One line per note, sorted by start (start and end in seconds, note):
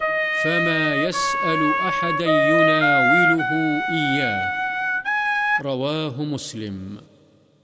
0.00 1.10 D#5
1.12 2.24 C#5
2.25 2.80 D#5
2.80 3.36 F5
3.37 5.04 F#5
5.04 5.60 G#5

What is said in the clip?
فما يسأل أحدا يناوله إياه رواه مسلم